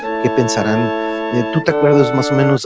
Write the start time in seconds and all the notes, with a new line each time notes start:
0.00 A3 E4 C#5 A5
1.63 D3 D4 A4 F#5
2.12 D4